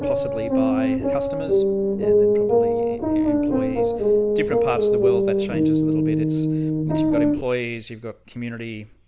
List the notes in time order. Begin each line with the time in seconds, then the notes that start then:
0.00 C#4
0.49 C4
1.02 C#4
1.48 G3
2.01 G#3
2.49 A#3
3.02 D#4
3.25 D4
3.50 C4
3.75 A#3
3.99 G#3
4.50 A#3
4.75 G#3
4.99 G3
5.50 D#3
6.89 D#4
7.11 D4